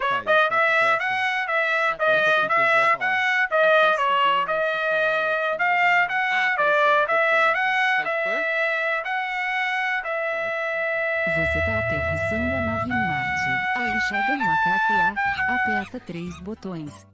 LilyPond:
\new Staff \with { instrumentName = "trumpet" } { \time 4/4 \tempo 4 = 121 cis''8 dis''8 e''4 fis''4 e''4 | dis''4 e''4 fis''4 dis''4 | cis''4 dis''2~ dis''16 f''8.~ | f''16 fis''4 d''4 e''4 fis''8.~ |
fis''16 e''2 fis''4.~ fis''16~ | fis''16 e''2.~ e''8.~ | e''2 fis''2~ | fis''8 g''8 a''4. g''8 fis''4 | }